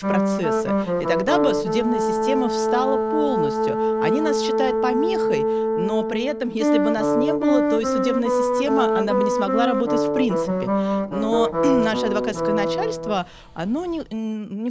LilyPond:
\new Staff \with { instrumentName = "bassoon" } { \time 4/4 \tempo 4 = 146 g4 a8 g8 f8 e8 d4 | a1~ | a1~ | a1 |
d'4 d4 d'4 c'4 | b4 a4 b4 c'4 | d4 e8 fis8 g4 cis8 dis8 | e4 b,4 e2 | }